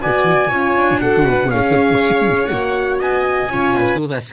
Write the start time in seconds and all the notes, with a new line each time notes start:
0.00 B3 F#4 D5 G#5
0.48 C#4 F4 C#5
0.75 D4
0.98 F#4 A4 F#5
1.24 B4
1.49 C#4 G#4 C#5 F5
2.46 A#3 F#4 F#5
2.99 B3 D#5 G#5
3.48 C#4 F4 C#5
3.77 B4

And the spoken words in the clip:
jesuita, dice, todo puede ser posible, ¿no? Las dudas